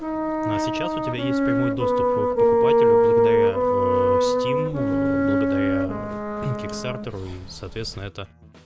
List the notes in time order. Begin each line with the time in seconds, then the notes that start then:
0.00 D#4
1.16 C#4
1.77 B3
2.35 A#3
3.52 B3
4.72 C#4
5.88 G#3